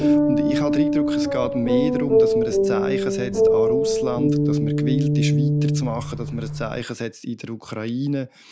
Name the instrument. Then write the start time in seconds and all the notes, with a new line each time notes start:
tuba
0.00 D4
1.23 C#4
1.66 B3
2.09 A3
2.50 G3
3.34 A3
4.16 D3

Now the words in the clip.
Und ich habe den Eindruck, es geht mehr darum, dass man ein Zeichen setzt an Russland, dass man gewillt ist, weiterzumachen, dass man ein Zeichen setzt in der Ukraine,